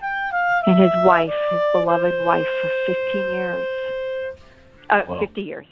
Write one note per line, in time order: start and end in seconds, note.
0.00 0.31 G5
0.31 0.62 F5
0.62 1.24 E5
1.26 1.86 D5
1.86 4.36 C5